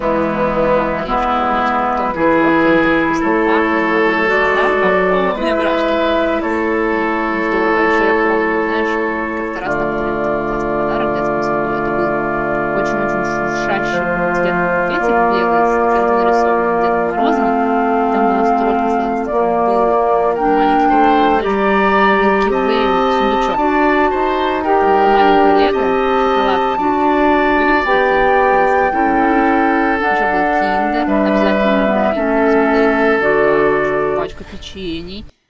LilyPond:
<<
  \new Staff \with { instrumentName = "flute" } { \time 4/4 \tempo 4 = 56 e'4 b'2 cis''4 | d''4 e''4 cis''2~ | cis''4 d''2.~ | d''4 c''4 d''2 |
f''2 d''4 g''4 | ais''4 a''2 g''4 | a''2 g''2 | fis''4 e''2 d''4 | }
  \new Staff \with { instrumentName = "oboe" } { \time 4/4 b4 e'4 gis'4 a'4~ | a'4 b'4 a'2~ | a'4 f'2.~ | f'1~ |
f'2. ais'8 c''8 | d''4 dis''4 d''8 c''8 ais'4 | dis''4 d''2 a'4~ | a'4 b'4 a'2 | }
  \new Staff \with { instrumentName = "clarinet" } { \time 4/4 gis4 b4 e'2 | fis'4 e'2.~ | e'4 a2.~ | a2 ais2 |
c'2 ais4 d'4 | g'2 fis'4 g'4~ | g'4 fis'4 g'4 e'4 | d'4. cis'16 b16 cis'4 fis'4 | }
  \new Staff \with { instrumentName = "bassoon" } { \time 4/4 e4 gis4 e4 a4 | gis8 fis8 gis4 a2~ | a4 d2.~ | d4 f4 ais2 |
a2 ais4. a8 | g4 c'4 d'8 dis'4 d'8 | c'4 d'4 b4 cis'4 | d'4 g4 a4 d4 | }
>>